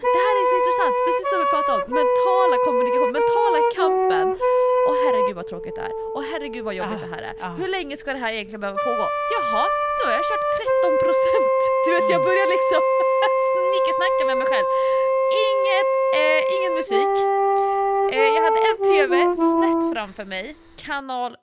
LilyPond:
\new Staff \with { instrumentName = "saxophone" } { \time 4/4 \tempo 4 = 96 b'2 cis''4 b'4~ | b'4 ais'4 fis'4 b'4~ | b'8 a'2.~ a'8~ | a'2 d''2~ |
d''4 c''2.~ | c''1~ | c''2. g'4~ | g'4 a'4 g'8 f'8 e'4 | }